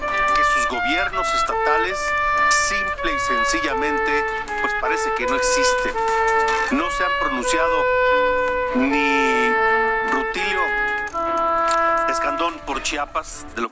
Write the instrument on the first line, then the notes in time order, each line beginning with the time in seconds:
oboe
0.00 D5
0.72 F5
1.11 E5
1.49 A4
1.89 D5
2.97 C#5
3.70 A4
4.47 G#4
4.83 A4
5.21 B4
5.93 A4
6.69 C#5
7.42 B4
8.89 A4
10.36 G#4
11.12 E4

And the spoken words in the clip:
que sus gobiernos estatales simple y sencillamente pues parece que no existen. No se han pronunciado ni Rutilio Escandón por Chiapas, de lo